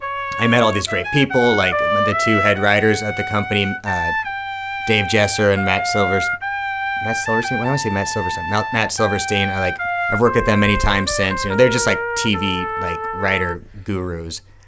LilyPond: \new Staff \with { instrumentName = "trumpet" } { \time 4/4 \tempo 4 = 141 cis''2 e''8 gis''8 fis''4 | d''4 e''4 fis''2~ | fis''4 a''4 g''2~ | g''4 f''2 g''4~ |
g''4 a''8 g''8 a''2~ | a''4 g''2 f''4 | c''2 d''8 c''8 ais'4~ | ais'4 a'2. | }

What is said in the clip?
I met all these great people, like the two head writers at the company, uh, Dave Jesser and Matt Silvers. Matt Silverstein. Why do I say Matt Silverstein? Matt, Matt Silverstein. I like. I've worked with them many times since. You know, they're just like TV like writer gurus.